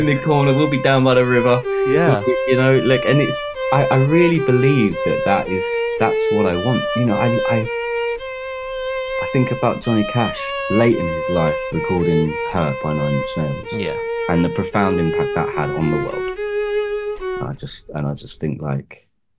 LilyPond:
\new Staff \with { instrumentName = "violin" } { \time 4/4 \tempo 4 = 110 c''2 b'4 g'4 | c''4 d''4. c''4 b'8 | g'4 c''4 ais'4 a'4 | d''4 c''4 ais'4 c''4~ |
c''2 dis''4 cis''4 | c''4. ais'8 a'8 ais'8 c''4~ | c''4 ais'2 gis'4~ | gis'8 fis'8 f'8 fis'8 gis'4. fis'8 | }